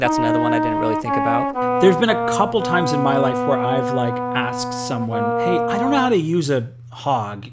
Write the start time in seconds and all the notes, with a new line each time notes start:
0.03 D#4
1.02 C#4
1.53 B3
2.04 A#3
2.55 B3
5.07 A#3